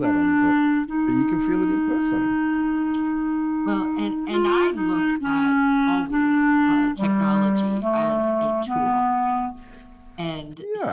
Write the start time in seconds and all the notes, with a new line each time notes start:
0.00 D4
0.86 D#4
4.30 F4
4.73 D#4
5.20 C#4
6.09 D4
6.95 G3
7.81 A3
8.66 B3